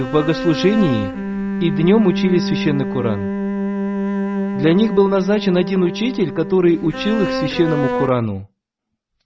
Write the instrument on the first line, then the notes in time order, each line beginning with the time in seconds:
cello
0.00 C4
1.14 G3
6.92 C4
7.53 B3